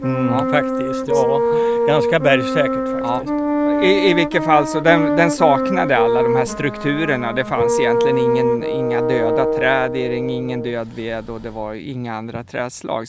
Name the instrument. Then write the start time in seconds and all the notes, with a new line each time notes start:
bassoon
0.00 C4
1.07 A#3
2.18 C4
3.24 D4
4.30 D#4
4.86 D4
5.37 C4
5.95 A#3
6.45 G#3
7.54 A#3
8.58 D#3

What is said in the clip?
Mm, Ja. Faktiskt, ja. Ganska bergsäkert faktiskt. I, I vilket fall så den, den saknade alla de här strukturerna. Det fanns egentligen ingen, inga döda träd, i den, ingen död ved och det var inga andra trädslag.